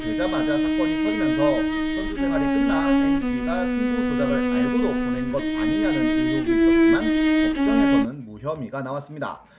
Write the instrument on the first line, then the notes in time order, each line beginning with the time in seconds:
viola
0.00 D#4
2.16 C#4
3.21 B3
5.38 D#4
6.46 E4
7.00 D#4
7.56 C#4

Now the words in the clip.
되자마자 사건이 터지면서 선수 생활이 끝나 NC가 승부 조작을 알고도 보낸 것 아니냐는 의혹이 있었지만 법정에서는 무혐의가 나왔습니다.